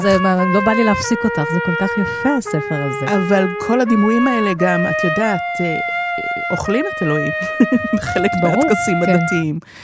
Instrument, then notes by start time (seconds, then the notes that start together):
trumpet
0.00 C#5
0.38 C5
1.02 A#4
2.45 G#4
3.85 C#5
4.58 D#5
5.22 F5
6.63 D#5
8.05 F5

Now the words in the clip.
זה לא בא לי להפסיק אותך, זה כל כך יפה הספר הזה. אבל כל הדימויים האלה גם, את יודעת, אה, אוכלים את אלוהים בחלק מהטקסים כן. הדתיים.